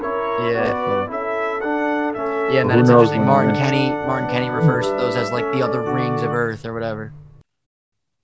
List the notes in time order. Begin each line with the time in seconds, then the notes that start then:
0.00 C#4 E4 A#4 C#5
0.54 B3 F#4 B4 D5
1.06 C#4 E4 A4 E5
1.60 D4 F#5
2.13 A3 C#4 E5
2.66 D3 D4 F#5
3.71 D4
4.03 C#4
4.26 B3 B4
4.53 A3
4.79 G3 E5
5.33 A3 C#4 A4
5.62 D5
5.83 D3 F#4